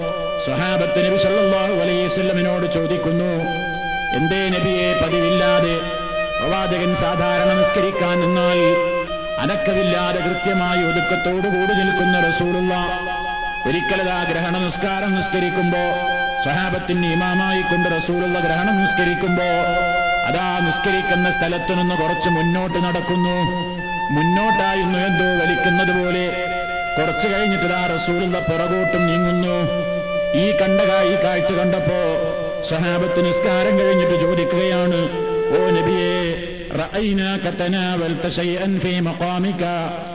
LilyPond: \new Staff \with { instrumentName = "violin" } { \time 4/4 \tempo 4 = 53 d''2. g''4 | dis''8 d''8 dis''4 d''4 c''4 | dis''4 f''4 g''4 gis''4~ | gis''4 g''2 gis''4 |
g''4 f''4 g''4 a''4 | ais''4 a''4 g''4 f''4~ | f''4 e''4 d''2~ | d''4 c''2 a'4 | }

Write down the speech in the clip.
സ്വഹാബത്ത് നബി സല്ലാഹു അലൈവല്ലമിനോട് ചോദിക്കുന്നു എന്തേ നബിയെ പതിവില്ലാതെ പ്രവാചകൻ സാധാരണ നിസ്കരിക്കാൻ നിന്നാൽ അനക്കമില്ലാതെ കൃത്യമായി ഒതുക്കത്തോടുകൂടി നിൽക്കുന്ന റസൂലുള്ള. ഒരിക്കലതാ ഗ്രഹണ നിസ്കാരം നിസ്കരിക്കുമ്പോ സ്വഹാബത്തിന് ഇമാമായി കൊണ്ട് റസൂലുള്ള ഗ്രഹണം നിസ്കരിക്കുമ്പോ അതാ നിസ്കരിക്കുന്ന സ്ഥലത്തു നിന്ന് കുറച്ച് മുന്നോട്ട് നടക്കുന്നു. മുന്നോട്ടായിരുന്നു എന്തോ വലിക്കുന്നത് പോലെ. കുറച്ചു ആ റസൂലുള്ള പിറകോട്ടും നീങ്ങുന്നു. ഈ കണ്ട ഈ കാഴ്ച കണ്ടപ്പോ സഹാബത്ത് നിസ്കാരം കഴിഞ്ഞിട്ട് ചോദിക്കുകയാണ് ഓ നബിയെ